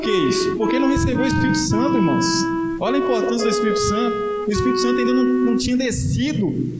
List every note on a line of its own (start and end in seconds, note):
0.00 0.56 F#4
0.57 1.11 E4
1.11 1.67 D#4
1.67 2.79 E4
2.82 3.36 F#4
3.36 4.48 G#4
4.50 5.62 F#4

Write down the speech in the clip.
que isso? Porque não recebeu o Espírito Santo, irmãos. Olha a importância do Espírito Santo. O Espírito Santo ainda não, não tinha descido